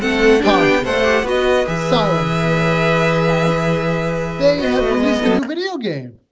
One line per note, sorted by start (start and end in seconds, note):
0.00 0.43 A3
0.00 0.38 C4
0.00 0.42 A4
0.00 0.42 F#5
0.38 0.85 B3
0.38 0.80 D4
0.38 0.84 G4
0.38 0.84 G5
0.84 1.23 A3
0.84 1.03 A4
0.84 1.24 C5
0.84 1.27 F#5
1.03 1.24 G4
1.23 1.64 B3
1.23 1.66 F#4
1.23 5.20 B4
1.23 1.67 D#5
1.66 4.59 E3
1.66 4.57 G#4
1.66 4.59 E5
4.58 4.79 B3
4.58 4.99 F#4
4.58 5.39 D#5
4.79 4.97 A3
4.97 5.18 G#3
4.97 5.39 B3
5.22 5.39 F#3
5.22 5.39 A4